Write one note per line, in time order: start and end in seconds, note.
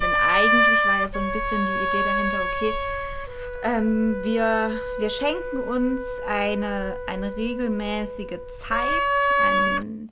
0.00 1.07 D5
1.13 3.27 C#5
3.27 8.70 B4
8.70 9.79 C#5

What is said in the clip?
denn eigentlich war ja so ein bisschen die Idee dahinter, okay, ähm, wir, wir schenken uns eine, eine regelmäßige Zeit, einen